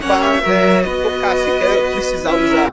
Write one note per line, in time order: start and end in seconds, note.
0.00 0.42 A#3
0.00 0.42 C#4
0.00 0.41 C#5
0.00 0.21 F#5
0.21 0.82 E5
0.41 0.84 F#3
0.41 2.27 F#4
0.41 0.82 A#4
0.82 2.25 B3
0.82 2.48 B4
0.82 2.26 D#5
2.25 2.66 C#4
2.25 2.69 E4
2.25 2.68 E5
2.48 2.69 A#4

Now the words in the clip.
vá é, tocar, se quer precisar usar.